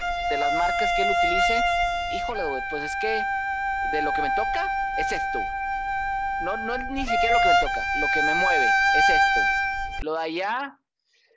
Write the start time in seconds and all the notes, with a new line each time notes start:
0.00 F5
2.33 G5
7.06 F5
7.65 G5